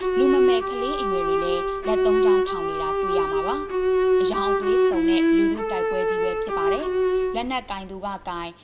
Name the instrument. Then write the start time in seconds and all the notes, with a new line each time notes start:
viola
0.00 F#4
0.60 G4
1.84 F#4
2.45 G4
3.69 F#4
4.33 G4
4.62 F#4
4.93 E4
5.58 A4
6.48 G4
6.80 F#4